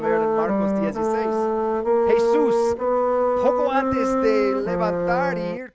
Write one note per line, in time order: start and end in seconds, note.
0.00 0.46 A3
0.46 0.92 G3
0.93 1.83 A3
1.83 2.76 A#3
2.78 3.70 B3
3.70 4.62 C4
4.65 5.57 F3